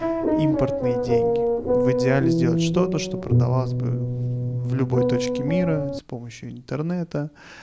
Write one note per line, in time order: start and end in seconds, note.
0.00 0.26 E4
0.26 0.53 D#4
0.53 0.80 C#4
0.80 1.07 B3
1.08 1.62 A#3
1.67 2.20 B3
2.20 2.73 E3
2.73 3.28 F#3
3.30 4.92 B2
4.92 5.47 B3
5.47 5.99 C#4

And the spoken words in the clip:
импортные деньги. В идеале сделать что-то, что продавалось бы в любой точке мира с помощью интернета,